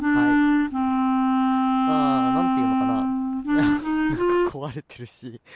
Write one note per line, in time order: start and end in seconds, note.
0.00 0.69 D4
0.71 3.45 C4
3.45 3.79 D4
3.80 4.15 D#4
4.16 4.49 F4